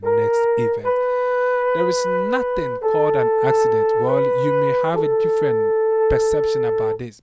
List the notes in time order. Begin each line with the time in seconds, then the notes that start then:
0.02 A#4
0.83 B4
2.82 A4
4.08 B4
4.94 A4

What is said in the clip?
next event. There is nothing called an accident. Well, you may have a different perception about this,